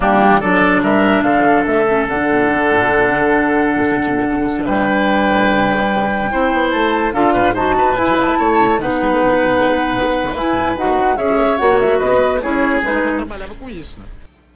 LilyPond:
<<
  \new Staff \with { instrumentName = "flute" } { \time 4/4 \tempo 4 = 145 g'4 d''4 e''4 f''4 | e''4 fis''2.~ | fis''2.~ fis''16 g''8.~ | g''1~ |
g''16 a''4 f''4 a''4 gis''8 a''16~ | a''4~ a''16 fis''2~ fis''8.~ | fis''4 gis''4 fis''4 e''4 | fis''8 e''8 dis''4 cis''4 b'4 | }
  \new Staff \with { instrumentName = "oboe" } { \time 4/4 d'4 a'4 ais'4 a'4~ | a'1~ | a'2.~ a'16 b'8.~ | b'2.~ b'16 c''8.~ |
c''4~ c''16 a'8 b'8 c''8 b'4~ b'16~ | b'16 cis''4 b'2~ b'8.~ | b'2. cis''4~ | cis''4 b'4 gis'2 | }
  \new Staff \with { instrumentName = "clarinet" } { \time 4/4 ais4 d'2.~ | d'8 cis'8 d'2.~ | d'1~ | d'2.~ d'16 e'8.~ |
e'4~ e'16 f'4 fis'4 e'8.~ | e'4~ e'16 dis'2~ dis'8.~ | dis'4 e'4 fis'4 gis'4 | fis'2 e'4 dis'4 | }
  \new Staff \with { instrumentName = "bassoon" } { \time 4/4 g4 fis4 g4 d4 | a4 d2.~ | d2.~ d16 g8.~ | g2.~ g16 c'8 b16~ |
b16 a4 d'4 dis'4 e'8.~ | e'16 a4 b2~ b8.~ | b4 e'4 dis'4 cis'4 | ais4 b4 cis'4 gis4 | }
>>